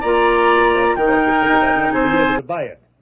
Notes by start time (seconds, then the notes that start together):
0.00 A#3 F4 D5 A#5
0.96 D#3 D#4 A#4 G5
1.48 D#4
1.91 C4 C5 G#5